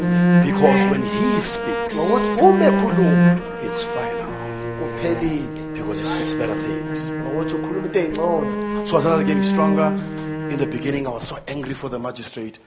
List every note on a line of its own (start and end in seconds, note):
0.00 0.47 F3
0.47 0.94 G3
0.96 1.44 G#3
1.44 1.90 A#3
1.90 2.38 G#3
2.40 2.87 G3
2.90 3.37 F3
3.37 4.27 A#3
4.27 5.23 A#2
5.24 8.10 D#3
8.11 9.06 G#3
9.06 9.99 G3
9.99 10.94 D#3